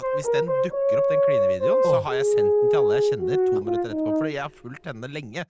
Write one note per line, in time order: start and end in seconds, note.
0.00 0.23 C5
0.24 0.46 A#4
0.46 0.69 C5
0.70 1.59 C#5
1.59 2.05 C5
2.07 3.19 G#4
3.19 3.64 F#4
3.65 3.88 F4
3.88 4.34 D#4